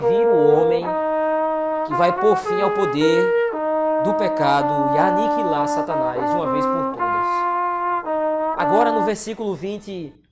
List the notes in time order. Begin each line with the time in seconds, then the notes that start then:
0.00 A#3
0.85 D#4
1.90 F4
2.16 F#4
2.44 G#4
3.00 A#4
3.52 D#4
4.57 D4
5.88 D#4
6.19 D4
6.42 C4
6.98 F4
8.04 D#4
8.58 D4